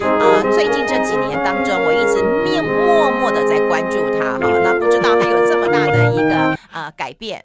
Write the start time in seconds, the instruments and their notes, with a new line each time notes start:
0.00 tuba G#3, trombone C4, horn D#4, trumpet G#4
0.19 tuba G3, trombone A#3
0.40 tuba G#3, trombone C4, horn G#4, trumpet D#5
0.65 tuba A#3, trombone C#4
0.86 tuba C4, trombone D#4
1.10 tuba G#3, trombone C4
1.32 tuba C#4, trombone C#4, trumpet F5
1.52 tuba C4
1.74 tuba A#3, horn A#4
1.98 tuba G#3
2.15 tuba F#3, trumpet D#5
2.41 tuba D#3
2.59 tuba G#3, trombone C4, horn G#4
4.38 tuba A3, horn F4, trumpet F5
4.80 trombone A#3, tuba A#3, trumpet D5
5.67 tuba D3, trumpet F5
5.91 tuba A#2, horn D4
6.11 tuba D#3, horn D#4, trumpet G5
6.34 trombone C4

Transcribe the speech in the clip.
呃，最近这几年当中，我一直默默默的在关注他哈。那不知道他有这么大的一个呃改变。